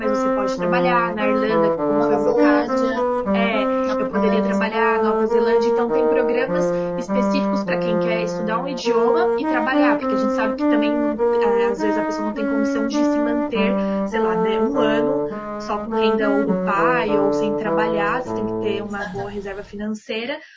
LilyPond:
\new Staff \with { instrumentName = "bassoon" } { \time 4/4 \tempo 4 = 102 c'4 f4 c'8 e8 d4 | d'8 c'8 b8 g8 c'4 g4 | a4 ais4 dis4 f4 | g4 f2 ais4 |
dis'8 d'8 c'4 d'4 ais4 | dis'4 cis'4 d'4 g4 | a4 d4 gis4 a8 cis'8 | fis8 e8 d4 e4 a,4 | }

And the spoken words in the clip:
mas você pode trabalhar. Na Irlanda, como Nova foi o meu caso. É, eu poderia trabalhar Nova Zelândia, então tem programas específicos para quem quer estudar um idioma e trabalhar, porque a gente sabe que também é, às vezes a pessoa não tem condição de se manter, sei lá, né, um ano só com renda ou do pai ou sem trabalhar, você tem que ter uma boa reserva financeira,